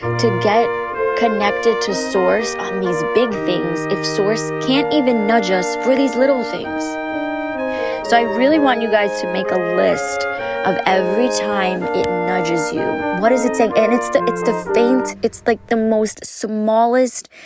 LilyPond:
<<
  \new Staff \with { instrumentName = "trumpet" } { \time 4/4 \tempo 4 = 127 d''2 c''4 d''4 | dis''2 d''4 dis''4~ | dis''2 f''2~ | f''2 g''2 |
gis''8. g''16 ais''4 gis''2 | dis''4 f''4 g''4 gis''4~ | gis''4 f''2 g''4 | f''8 dis''8 d''4 c''4 ais'4 | }
  \new Staff \with { instrumentName = "horn" } { \time 4/4 ais'2 c''4. ais'8~ | ais'8 a'8 ais'2.~ | ais'1~ | ais'1 |
c''4 cis''4 c''8 ais'8 c''4~ | c''4 cis''2 c''4~ | c''4 ais'2. | a'4 ais'4 a'4 g'4 | }
  \new Staff \with { instrumentName = "trombone" } { \time 4/4 f'1 | dis'8 f'8 g'4 f'4 g'4~ | g'2 d'2~ | d'2 dis'2~ |
dis'1 | gis'2 ais'4 dis'4~ | dis'4 d'2 dis'8 d'8 | dis'4 f'4. dis'8 d'4 | }
  \new Staff \with { instrumentName = "tuba" } { \time 4/4 ais,4 ais4 a4 ais4 | c'4 ais2 dis4~ | dis2 ais2~ | ais2 dis'4 d'4 |
c'8 ais8 gis8 g8 gis2~ | gis4 cis'4 ais4 gis4~ | gis4 ais2 dis'8 d'8 | c'4 ais4 f4 g4 | }
>>